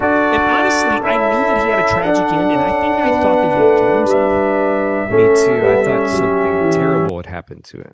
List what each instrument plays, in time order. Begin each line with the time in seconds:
0.00 tuba D4, trombone F#4, horn A4, trumpet D5
1.01 tuba C#4, trombone E4, trumpet E5
2.03 tuba D4, trombone D4, trumpet F#5
2.53 tuba C#4
3.03 tuba B3, horn B4
3.57 tuba A3
4.04 tuba G3, trumpet E5
5.09 tuba A3, trombone C#4, horn A4
5.59 tuba G3, trombone B3
5.85 trombone C#4
6.10 tuba F#3, horn G4
6.59 tuba E3